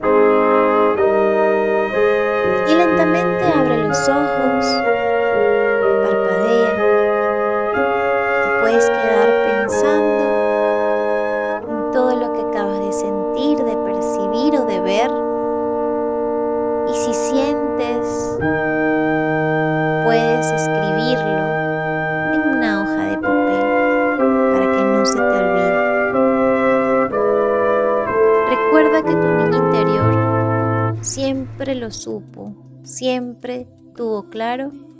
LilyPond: <<
  \new Staff \with { instrumentName = "trumpet" } { \time 4/4 \tempo 4 = 62 gis'4 dis''2. | f''2 dis''2 | f''4 g''4 gis''2 | f''1~ |
f''2. g''4~ | g''1 | f''4 e''4 f''4 e''4 | d''4 c''4 b'8 a'4. | }
  \new Staff \with { instrumentName = "horn" } { \time 4/4 dis'4 ais'4 c''2 | cis''2. c''4 | cis''2 c''2 | ais'1~ |
ais'1~ | ais'1 | b'4 c''4 d''4 c''4 | b'4 a'4 gis'4 e'4 | }
  \new Staff \with { instrumentName = "trombone" } { \time 4/4 c'4 dis'4 gis'2~ | gis'4 ais'2 gis'4~ | gis'4 ais'4 dis'2 | d'1~ |
d'2. dis'4~ | dis'1 | f'4 g'2. | e'2 d'8 c'4. | }
  \new Staff \with { instrumentName = "tuba" } { \time 4/4 gis4 g4 gis8 fis8 f8 dis8 | cis'8 c'8 ais8 gis8 g4 gis4 | cis'4 ais4 gis2 | ais1~ |
ais2. dis4~ | dis2. dis'4 | d'4 c'4 b4 c'4 | gis4 a4 e4 a,4 | }
>>